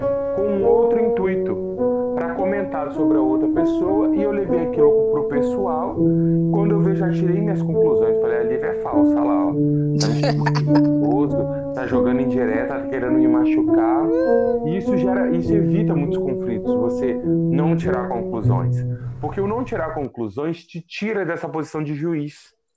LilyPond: \new Staff \with { instrumentName = "tuba" } { \time 4/4 \tempo 4 = 101 cis'4 ais4 fis4 b4 | cis'4 dis'4 e'8 dis'8 cis'8 b8 | a4 b4 e2~ | e4 a2 d'4 |
d2 d'4 cis'4 | b4 cis'4 dis'4 e'4 | ais4 b4 e4 fis4 | b4 e4 fis4 b,4 | }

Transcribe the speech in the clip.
com um outro intuito, para comentar sobre a outra pessoa, e eu levei aquilo para o pessoal. Quando eu vejo, já tirei minhas conclusões. Falei, a Lívia é falsa, olha lá, ó tá me chamando tá jogando indireta, tá querendo me machucar. E isso gera, isso evita muitos conflitos, você não tirar conclusões. Porque o não tirar conclusões te tira dessa posição de juiz,